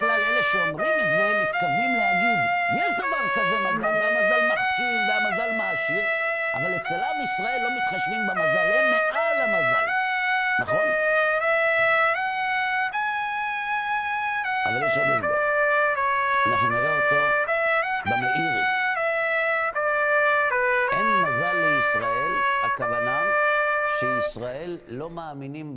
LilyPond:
\new Staff \with { instrumentName = "trumpet" } { \time 4/4 \tempo 4 = 79 d''4 dis''4 f''2 | cis''4 dis''4 fis''4 e''4~ | e''4 fis''2 dis''4 | e''4 fis''4 dis''4 e''4 |
fis''4 gis''2 fis''8 e''8 | d''4 cis''4 d''4 e''8 fis''16 g''16 | fis''4 e''4 d''4 b'8 cis''8 | d''4 cis''4 d''2 | }